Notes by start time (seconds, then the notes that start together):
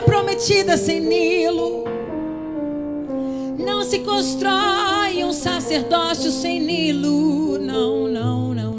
0.00 A#3
0.52 G3
1.04 A3
1.55 A#3
2.08 D#4
2.54 D4
3.06 C4
3.59 B3
4.10 C4
4.60 F4
4.87 E4
5.15 D4
5.39 C4
5.63 A#3
6.16 C4
6.68 F3
7.45 G3
7.72 A3
8.20 A2